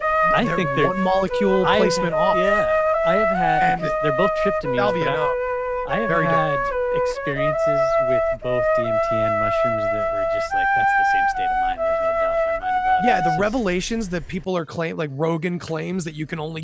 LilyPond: \new Staff \with { instrumentName = "flute" } { \time 4/4 \tempo 4 = 143 dis''4 cis''2 b'4~ | b'4 dis''2 e''4 | fis''4 dis''2 b'4~ | b'2 cis''2 |
b'4 cis''8 dis''8 e''2 | dis''4 e''2.~ | e''4 g''2 fis''4 | e''2 fis''2 | }